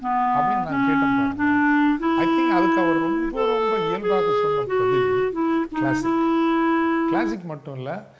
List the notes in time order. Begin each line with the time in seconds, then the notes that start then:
0.00 B3
0.67 C#4
1.35 D4
1.99 E4
3.33 A4
4.00 G#4
4.66 F#4
5.32 E4
5.72 D#4
6.01 E4